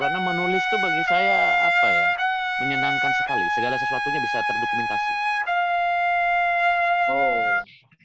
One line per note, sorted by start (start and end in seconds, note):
0.00 1.07 F#5
1.07 2.16 F5
2.18 3.27 F#5
3.27 5.45 G#5
5.46 7.64 F5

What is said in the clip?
karena menulis itu bagi saya apa ya? Menyenangkan sekali. Segala sesuatunya bisa terdokumentasi. Oh.